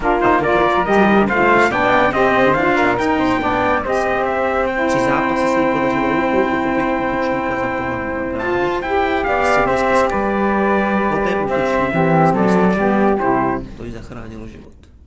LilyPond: <<
  \new Staff \with { instrumentName = "trumpet" } { \time 4/4 \tempo 4 = 141 ais'8 c''8 d''4 dis''4 f''4 | g''4 dis''4 f''4 g''4~ | g''4 dis''4 e''4 g''4~ | g''1~ |
g''2.~ g''8. a''16~ | a''8. g''4 f''4 e''4 d''16~ | d''2. e''4~ | e''4 d''2 c''4 | }
  \new Staff \with { instrumentName = "flute" } { \time 4/4 f'4 ais'2 c''4 | d''4 c''4. ais'4 c''8 | d''4 c''2.~ | c''1~ |
c''1~ | c''4.~ c''16 d''4 c''4 b'16~ | b'2. c''4 | g'4 a'4 g'2 | }
  \new Staff \with { instrumentName = "saxophone" } { \time 4/4 d'8 dis'8 f'4 g'4 f'4 | d'4 g'4 f'4 dis'4 | d'4 g'2 e'4~ | e'1~ |
e'2.~ e'8. f'16~ | f'8. g'2.~ g'16~ | g'1 | c'2 b4 e'4 | }
  \new Staff \with { instrumentName = "cello" } { \time 4/4 ais2 g4 a4 | b4 c'4 d'4 dis'4 | b4 c'2.~ | c'1~ |
c'2.~ c'8. f'16~ | f'8. e'4 b4 c'4 g16~ | g2. c'4 | e4 fis4 g4 c4 | }
>>